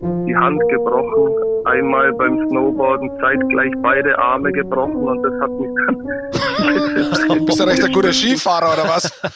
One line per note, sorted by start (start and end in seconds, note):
0.02 0.55 F3
0.55 1.09 A#3
1.09 1.64 A3
1.67 2.21 A#3
2.21 2.75 D#4
2.75 3.30 C#4
3.33 3.86 C4
3.86 4.41 C#4
4.42 4.83 F#3
4.84 4.94 D#4
4.94 6.04 B3
6.04 6.59 C#4
6.60 7.14 D4
7.14 7.69 D#4
7.70 8.25 C4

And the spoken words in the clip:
die Hand gebrochen, einmal beim Snowboarden zeitgleich beide Arme gebrochen und das hat mich dann Bist du recht ein guter Skifahrer oder was?